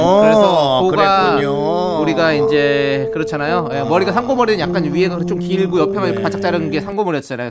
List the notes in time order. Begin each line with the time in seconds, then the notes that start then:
0.00 C#4
1.15 G#3
2.30 A3
3.45 A#3
4.61 F3
5.75 G3